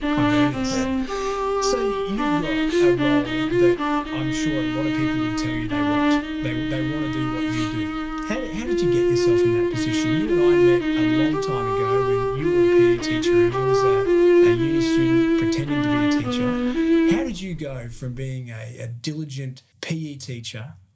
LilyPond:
\new Staff \with { instrumentName = "viola" } { \time 4/4 \tempo 4 = 111 d'4 c'4 g'2 | d'8 dis'8 f'8 d'8 dis'8 f'8 d'8 dis'8~ | dis'2~ dis'8 d'4 dis'8~ | dis'1 |
f'2 dis'4 f'4 | dis'4 g'2 f'4 | dis'8 f'8 g'4 f'4 e'4~ | e'4 d'4 b4 e'4 | }